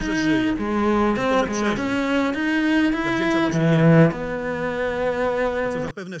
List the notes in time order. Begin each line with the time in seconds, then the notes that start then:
0.00 D#4
0.58 G#3
1.16 C4
1.48 G#3
1.76 C#4
2.34 D#4
2.92 E4
3.52 E3
4.11 B3